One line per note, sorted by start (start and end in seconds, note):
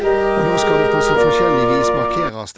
0.00 0.59 G3
0.00 1.15 G4
0.00 2.29 A#4
0.00 1.16 D#5
0.60 1.14 G#3
1.14 2.29 A#3
1.14 2.29 F4
1.14 2.29 D5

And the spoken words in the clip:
Og nå skal det på så forskjellig vis markeres